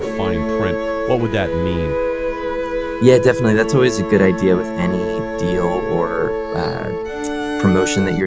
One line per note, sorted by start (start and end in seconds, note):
0.00 1.19 A3
0.00 7.06 E4
0.00 1.19 A4
0.00 1.18 C#5
1.18 3.54 G#3
1.18 3.54 B4
1.18 3.50 B4
3.50 7.07 A3
3.50 8.21 A4
3.50 7.04 C#5
7.04 8.23 D4
7.04 8.22 F#5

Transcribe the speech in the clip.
fine print. What would that mean? Yeah, definitely. That's always a good idea with any deal or uh, promotion that you're